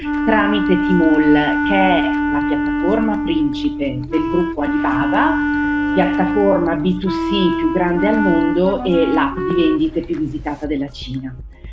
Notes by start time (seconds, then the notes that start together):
0.00 D4
4.08 E4
4.58 D4
7.03 E4
7.92 D4
8.62 C#4
8.75 B3
8.86 C#4
9.31 F#4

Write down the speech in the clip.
tramite Tmall, che è la piattaforma principe del gruppo Alibaba piattaforma B2C più grande al mondo e l'app di vendite più visitata della Cina.